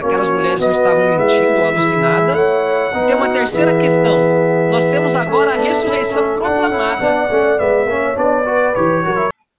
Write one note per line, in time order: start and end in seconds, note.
0.00 0.58 A#3
0.00 0.59 C#4
0.00 1.16 F#4
0.00 0.58 C#5
0.58 1.16 B3
0.58 1.75 B3
0.58 1.18 D#5
1.16 1.74 G#3
1.16 1.74 E4
1.16 2.34 E5
1.74 2.32 E3
1.74 2.91 E4
1.74 2.35 G#4
2.32 2.90 A3
2.32 2.93 C#5
2.32 3.50 F#5
2.93 3.51 B3
2.93 3.51 D#4
2.93 3.19 B4
3.19 3.48 F#4
3.48 5.26 E3
3.48 5.26 B3
3.48 5.23 G#4
3.48 6.43 E5
5.25 5.53 A3
5.25 5.54 C#4
5.25 6.99 A4
5.53 5.82 B3
5.53 5.83 D4
5.85 6.11 C#4
5.85 6.09 E4
6.09 6.40 A3
6.09 6.38 C#4
6.43 6.70 D4
6.43 6.69 D4
6.43 7.59 F#5
6.69 6.98 C#4
6.69 7.00 E4
6.99 7.29 B3
6.99 7.29 D4
6.99 7.87 D5
7.29 7.59 A3
7.29 7.57 C#4
7.57 7.85 G#3
7.57 7.86 B3
7.57 8.17 E5
7.85 8.14 A#3
7.85 8.15 C#4
7.85 8.45 C#5
8.15 8.75 B3
8.15 8.44 D4
8.15 8.75 D5
8.44 8.74 F#4
8.44 9.03 B4
8.75 9.05 E3
8.75 9.04 G4
8.75 9.31 C#5
9.04 9.31 F#3
9.04 9.16 F#4
9.04 9.31 A#4
9.16 9.30 E4